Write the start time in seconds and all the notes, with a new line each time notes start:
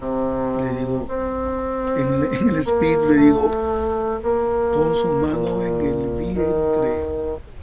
0.00 C3
1.08 C4
2.65 A#3
3.15 A3
4.22 A#3
5.29 A#2
6.34 D#3